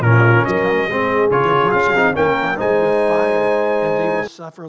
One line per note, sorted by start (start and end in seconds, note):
0.00 0.43 A#2
0.00 0.89 C#4
0.00 0.46 F4
0.00 0.44 A#4
0.44 0.87 F#3
0.44 0.88 A#4
0.44 1.29 D#5
0.87 1.30 G#3
0.87 1.30 C4
0.87 2.15 G#4
1.30 1.73 C#3
1.30 1.94 F4
1.30 1.71 C#5
1.71 1.94 C#4
1.71 2.13 F5
1.94 2.16 C4
1.94 2.14 D#4
2.14 2.59 A#3
2.14 2.56 C#4
2.14 2.56 A#4
2.14 2.58 G5
2.56 4.28 G#3
2.56 4.26 D#4
2.56 4.26 C5
2.56 4.28 G#5